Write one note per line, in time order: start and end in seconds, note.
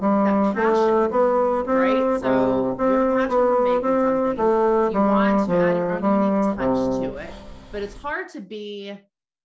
0.00 0.55 G3
0.55 1.10 A3
1.10 1.65 B3
1.66 2.20 C4
2.21 2.75 C3
2.77 3.28 C4
3.28 3.81 B3
3.81 4.36 C4
4.37 4.91 A3
4.92 5.47 G3
5.47 6.00 F3
6.00 6.55 G3
6.57 7.11 C3